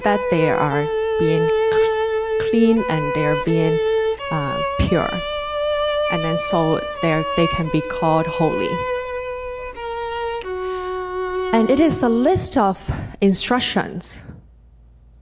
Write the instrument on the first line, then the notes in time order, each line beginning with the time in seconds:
violin
0.00 B4
0.69 A4
2.76 B4
3.47 A4
4.18 C#5
4.86 D5
6.95 C#5
7.64 B4
9.75 A#4
10.43 F#4